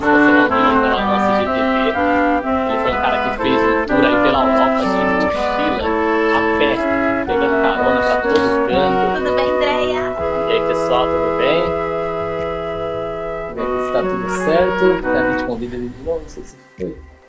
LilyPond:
<<
  \new Staff \with { instrumentName = "flute" } { \time 4/4 \tempo 4 = 124 a'8 b'8 c''4 d''4 e''4 | f''4 e''2 c''4 | d''4 e''4 d''2 | cis''2 e''4 fis''8 e''8 |
dis''4 cis''4 fis''4 dis''4~ | dis''8 e''2.~ e''8~ | e''1 | dis''4 cis''2 b'4 | }
  \new Staff \with { instrumentName = "oboe" } { \time 4/4 fis'4 e'8 fis'8 g'2~ | g'4. a'8 b'4 a'4 | g'8 f'8 e'4 a'4 b'4 | a'2 gis'4 fis'4~ |
fis'2 ais'4 b'4~ | b'1~ | b'1~ | b'4. ais'16 gis'16 ais'4 fis'4 | }
  \new Staff \with { instrumentName = "clarinet" } { \time 4/4 d'4 c'4 b4 c'4 | d'4 c'4 b4 e'4 | d'4 c'2 b4 | e'2. cis'4 |
b4 cis'4 fis'2~ | fis'4 gis'2.~ | gis'1 | fis'2~ fis'8 e'8 dis'4 | }
  \new Staff \with { instrumentName = "bassoon" } { \time 4/4 d4 a4 g4 c'4 | b4 c'4 gis4 a4 | b4 c'4 fis4 gis4 | a2 cis'4 ais4 |
b4 ais4 fis4 b4 | b,4 e2.~ | e1 | b,4 fis2 b,4 | }
>>